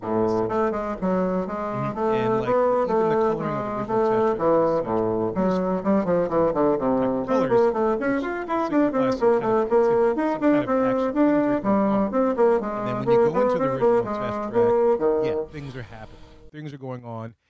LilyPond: \new Staff \with { instrumentName = "bassoon" } { \time 4/4 \tempo 4 = 124 a,4 a8 gis8 fis4 gis4 | a4 b4 a4 gis4 | a4 e4 a,4 fis4 | g8 f8 e8 d8 c4 c'8 ais8 |
a8 cis'8 f'8 e'8 d'8 c'8 ais8 a8 | ais4 dis'8 d'8 c'4 d'4 | g4 c'8 ais8 gis4 ais8 b8 | c'8 ais8 gis4 ais4 dis4 | }